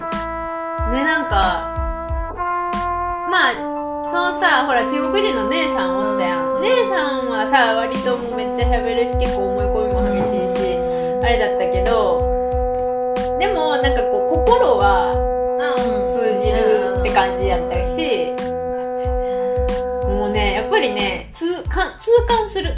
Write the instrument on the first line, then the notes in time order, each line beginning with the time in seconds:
trombone
0.00 E4
2.36 F4
3.54 D4
4.71 C4
8.24 B3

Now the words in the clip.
ねなんかまあそのさほら中国人の姉さんおったやん、うん、姉さんはさ割ともうめっちゃ喋るし結構思い込みも激しいし、あれだったけどでもなんかこう心は通じるって感じやったし、もうねやっぱりね痛感痛感する。